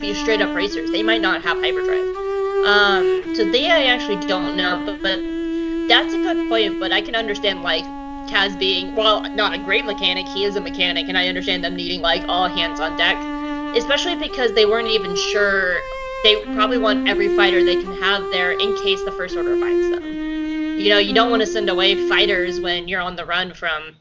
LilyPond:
\new Staff \with { instrumentName = "viola" } { \time 4/4 \tempo 4 = 84 d'4 e'4 fis'4 g'4 | fis'8 e'8 d'2 e'4~ | e'2 cis'2~ | cis'1~ |
cis'4 d'2. | g'2 c''4 c'4 | f'4 g'2 f'4 | dis'4. c'8 f'2 | }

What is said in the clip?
be straight up racers. They might not have hyperdrive. Um, so they I actually don't know, but, but that's a good point. But I can understand like Kaz being well, not a great mechanic. He is a mechanic, and I understand them needing like all hands on deck, especially because they weren't even sure. They probably want every fighter they can have there in case the First Order finds them. You know, you don't want to send away fighters when you're on the run from